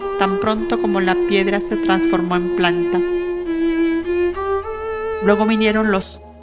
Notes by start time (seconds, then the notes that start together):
0.00 G4
0.58 F4
1.70 E4
2.32 F4
3.46 E4
4.04 F4
4.34 G4
4.63 A4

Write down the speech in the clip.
tan pronto como la piedra se transformó en planta. Luego vinieron los